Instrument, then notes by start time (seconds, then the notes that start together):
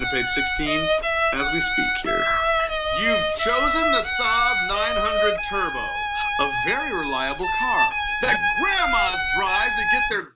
violin
0.00 F#5
0.66 D#5
1.02 E5
1.36 F#5
2.05 E5
2.68 D#5
3.39 E5
4.04 F#5
4.73 D#5
5.37 G#5
7.42 A5
7.91 G#5
8.76 F5
9.11 F#5
9.45 G#5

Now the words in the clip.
to page 16 as we speak here. You've chosen the Saab 900 Turbo, a very reliable car that hmm. grandmas drive to get their